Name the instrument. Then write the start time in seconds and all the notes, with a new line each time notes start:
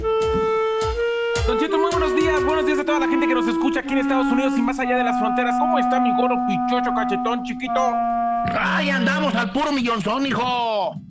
clarinet
0.00 A4
0.94 A#4
1.43 A4
1.68 G4
1.90 F#4
2.84 E4
3.83 C#4
4.77 B3
7.63 A#3
8.58 F#3